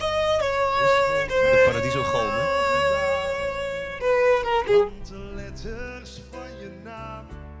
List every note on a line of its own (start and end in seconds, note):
0.00 0.40 D#5
0.40 1.27 C#5
1.29 1.71 C5
1.71 3.99 C#5
4.00 4.43 B4
4.43 4.65 A#4
4.66 4.88 G#4